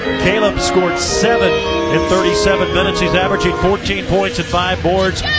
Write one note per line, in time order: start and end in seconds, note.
0.00 0.56 C4
0.00 0.52 D#4
0.00 0.28 G#4
0.00 0.53 D#5
0.28 0.54 F#4
0.52 1.05 C#4
0.52 1.08 C#4
0.52 1.07 F4
0.52 1.07 F5
1.07 2.14 G3
1.07 1.62 A#3
1.07 2.14 A#4
1.07 1.60 D#5
1.62 2.68 D#4
1.62 2.15 C#5
2.14 2.67 G#3
2.14 3.74 G#4
2.14 2.68 C5
2.68 3.21 F3
2.68 2.93 C#4
2.68 3.19 C#5
2.93 3.19 D#4
3.19 3.74 C#3
3.19 3.76 F4
3.19 3.72 A#4